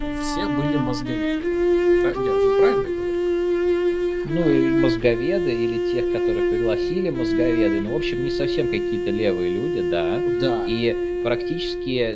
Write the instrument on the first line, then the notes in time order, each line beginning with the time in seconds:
viola
0.00 D4
1.05 D#4
1.42 F4
2.14 G4
2.84 F4
4.28 E4
5.01 F4
7.14 E4
7.86 F4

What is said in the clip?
Все были мозговеды. Да, я же правильно говорю? Ну, и мозговеды, или тех, которых пригласили мозговеды. Ну, в общем, не совсем какие-то левые люди, да. Да. И практически